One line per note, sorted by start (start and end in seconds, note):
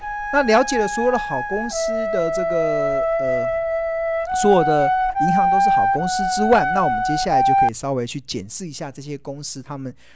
0.00 1.71 G#5
1.71 4.25 E5
4.25 5.11 F#5
5.14 5.97 G5
5.97 7.25 F#5
7.30 7.69 G5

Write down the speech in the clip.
那了解了所有的好公司的这个呃，所有的银行都是好公司之外，那我们接下来就可以稍微去检视一下这些公司他们